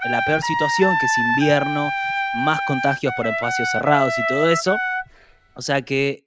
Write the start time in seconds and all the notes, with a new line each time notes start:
0.00 G5
0.41 A#5
0.81 A5
1.39 G5
3.05 F#5
3.23 E5
3.43 F#5
3.84 E5
4.65 F#5